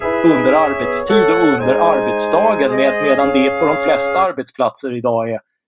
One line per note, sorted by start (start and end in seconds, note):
0.00 0.28 E4
0.00 1.06 G#4
0.00 0.53 B4
0.00 1.05 E5
0.28 0.55 D#4
0.53 0.81 C#4
0.53 1.58 C#5
0.81 1.07 B3
1.08 1.58 A3
1.08 1.60 A4
1.08 1.60 F#5
1.58 3.19 G#3
1.58 2.67 D#4
1.58 3.19 C5
1.58 2.67 G#5
2.67 4.25 G#4
2.67 3.19 D#5
3.19 4.25 C#4
3.19 4.25 C#5
3.19 4.25 F5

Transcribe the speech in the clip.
under arbetstid och under arbetsdagen med, medan det på de flesta arbetsplatser idag är